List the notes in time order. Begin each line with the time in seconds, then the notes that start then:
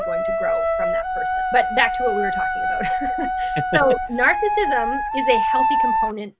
0.00 E5
1.02 F#5
4.08 G#5
5.08 A5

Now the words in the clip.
going to grow from that person. But back to what we were talking about. so, narcissism is a healthy component